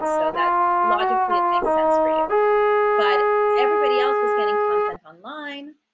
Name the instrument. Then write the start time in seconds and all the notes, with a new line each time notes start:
trombone
0.00 D#4
0.34 F4
0.99 F#4
1.29 F4
1.64 D#4
2.29 G#4